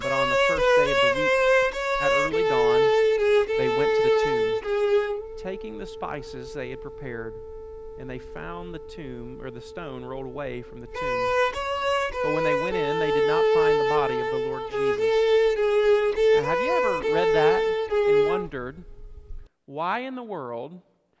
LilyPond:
\new Staff \with { instrumentName = "violin" } { \time 4/4 \tempo 4 = 104 cis''4 b'8 cis''8 c''4 cis''4 | a'4. gis'8 a'2 | gis'4 a'2.~ | a'1~ |
a'2. b'4 | cis''4 b'4 a'2~ | a'4. gis'8 a'4 gis'4 | a'8 b'4 a'4. gis'4 | }